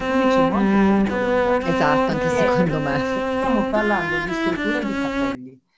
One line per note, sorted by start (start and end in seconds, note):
0.00 0.52 C4
0.52 1.05 G3
1.09 1.61 B3
1.61 2.12 C4
2.12 2.65 B3
2.69 3.75 C4
3.75 4.28 F4
4.28 4.55 E4
4.55 4.82 D4
4.82 5.35 C#4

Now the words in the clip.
invece è molto pericolosa. Esatto, anche secondo me. Stiamo parlando di strutture di capelli